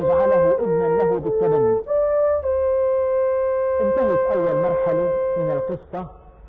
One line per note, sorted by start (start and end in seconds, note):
0.00 0.58 C5
0.58 1.19 A#4
1.22 1.83 A4
1.86 2.43 D5
2.43 5.79 C5